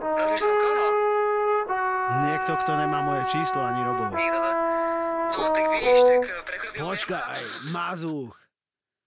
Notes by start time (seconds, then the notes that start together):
0.00 D#4
0.40 G#4
1.68 F#4
4.12 E4
5.40 D#4
5.84 B3